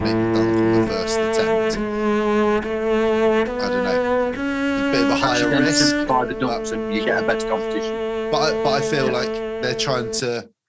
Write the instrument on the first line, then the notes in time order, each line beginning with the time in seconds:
cello
0.00 A2
0.86 A3
1.75 G#3
2.63 A3
3.46 B3
4.36 C#4
5.20 D4
6.08 A3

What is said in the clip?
make the dunk on the first attempt. I don't know. a bit of a higher risk. By the dunks, and you get a better competition. But but I feel yeah. like they're trying to